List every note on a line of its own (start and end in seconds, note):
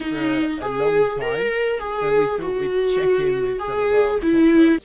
0.00 0.60 D#4
0.61 1.21 G#4
1.21 1.79 A#4
1.79 2.39 G#4
2.41 3.59 F#4
3.59 4.19 G#4
4.22 4.79 E4